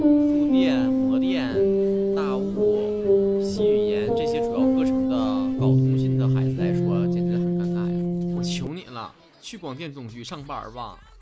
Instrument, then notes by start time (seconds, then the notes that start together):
tuba
0.00 D4
0.48 C4
1.52 G3
2.56 G#3
3.04 G3
3.56 G#3
4.07 A#3
4.56 C4
5.59 C3
6.57 F3